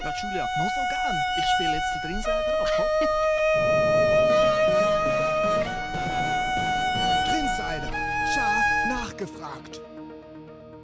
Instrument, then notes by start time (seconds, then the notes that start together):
violin
0.00 F#5
2.24 D#5
5.64 F#5
7.91 G#5